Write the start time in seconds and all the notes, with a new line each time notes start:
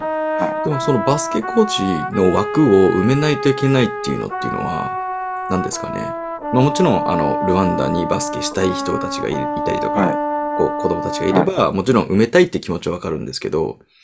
0.00 D#4
0.70 E4
1.42 F#4
2.12 G#4
4.30 F#4
5.71 E4
6.41 D4
8.58 C#4
9.32 D4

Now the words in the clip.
はい。でもそのバスケコーチの枠を埋めないといけないっていうのっていうのは、何ですかね？まあもちろん、あの、ルワンダにバスケしたい人たちがいいたりとか、はいこう、子供たちがいれば、もちろん埋めたいって気持ちはわかるんですけど、